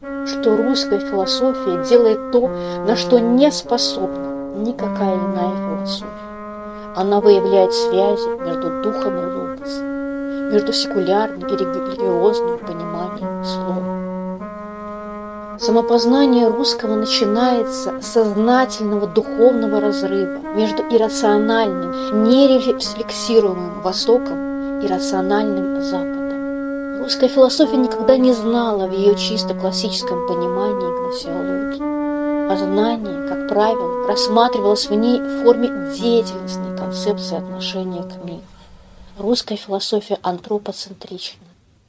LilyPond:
\new Staff \with { instrumentName = "bassoon" } { \time 4/4 \tempo 4 = 50 cis'4 c'4 f4 cis4 | g4 gis4 ais4 c'4 | cis'4. c'8 ais8 gis8 fis4 | gis4 ais4 c'4 gis4 |
cis'4 dis'8 cis'8 c'4 gis4 | cis'2. a8 gis8 | fis4 b4 cis'8 d'4 cis'8 | b4 cis'4 fis2 | }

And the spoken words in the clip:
что русская философия делает то, на что не способна никакая иная философия. Она выявляет связи между духом и логосом, между секулярным и религиозным пониманием слова. Самопознание русского начинается с сознательного духовного разрыва между иррациональным, нерефлексируемым Востоком и рациональным Западом. Русская философия никогда не знала в ее чисто классическом понимании гносеологии. Познание, как правило, рассматривалось в ней в форме деятельностной концепции отношения к миру. Русская философия антропоцентрична.